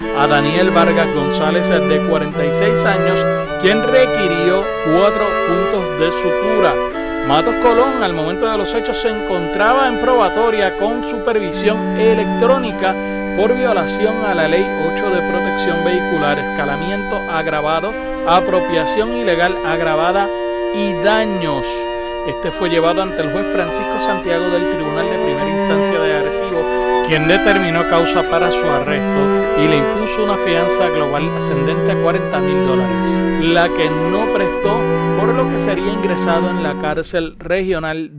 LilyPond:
<<
  \new Staff \with { instrumentName = "violin" } { \time 4/4 \tempo 4 = 52 cis''4 d''4 e''4 fis''4 | e''4 d''4 e''4 fis''4~ | fis''2 a''4 g''4~ | g''1 |
a''8 ais''2.~ ais''8~ | ais''8 a''8 ais''2 a''8 g''8 | fis''4 e''4 d''4 cis''4~ | cis''4 b'2 ais'4 | }
  \new Staff \with { instrumentName = "violin" } { \time 4/4 a'2 b'8 cis''8 d''4 | cis''4 b'4 a'2~ | a'2. b'4~ | b'2.~ b'8 c''8~ |
c''8 d''2. dis''8~ | dis''4 d''2~ d''8 e''8~ | e''8 d''8 b'2. | ais'4 fis'4 g'4 fis'4 | }
  \new Staff \with { instrumentName = "viola" } { \time 4/4 e'4 fis'4 g'4 a'4~ | a'8 g'8 fis'4 e'4 d'4~ | d'1~ | d'2.~ d'8 dis'8~ |
dis'8 f'2. g'8~ | g'4 fis'8 g'16 fis'16 g'4 fis'8 e'8 | fis'4 g'4 fis'4 g'4 | fis'8 e'8 d'4 cis'2 | }
  \new Staff \with { instrumentName = "cello" } { \time 4/4 a8 g8 fis4 e4 d4 | a4 b4 cis'4 d'4~ | d'2 fis4 g4~ | g2.~ g8 c'8~ |
c'8 ais2. dis'8 | d'8 c'8 d'8 a8 g8 ais8 b8 cis'8 | d'8 b8 g8 a8 b4 e4 | fis4 b4 e4 fis4 | }
>>